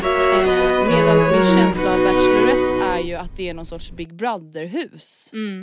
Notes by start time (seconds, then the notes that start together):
0.00 A#3 F#4 C#5 E5
0.44 B3 B4 D#5
0.87 E3 G#4 C#5
1.30 F#3 F#4 A#4
1.48 E4
1.73 B2 D#4 F#4 B4